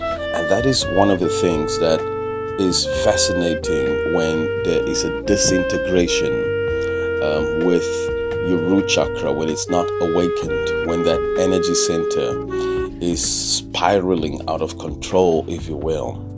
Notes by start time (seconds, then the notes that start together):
0.00 E5
0.17 D5
0.80 C#5
1.21 A4
2.82 C5
3.62 A#4
5.23 C5
6.03 A#4
9.66 G#4
10.46 A#4
10.86 G#4
12.47 F#4